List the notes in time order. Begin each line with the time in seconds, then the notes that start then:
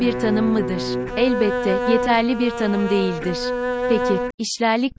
0.00 B2
1.09 B3
2.14 A#3
3.24 B3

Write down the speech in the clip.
bir tanım mıdır? Elbette, yeterli bir tanım değildir. Peki, işlerlik